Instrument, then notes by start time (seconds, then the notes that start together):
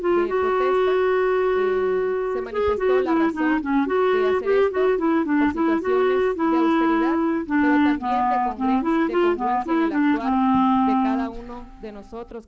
clarinet
0.00 F4
0.27 F#4
2.51 G#4
2.77 F#4
3.04 E4
3.33 D#4
3.61 C#4
3.86 F#4
4.43 G4
4.70 F#4
4.97 E4
5.24 D4
5.53 E4
5.80 F#4
6.35 E4
7.46 D4
7.98 B3
8.57 C4
8.82 E4
9.10 F4
9.36 B3
9.65 E4
9.90 D4
10.21 C4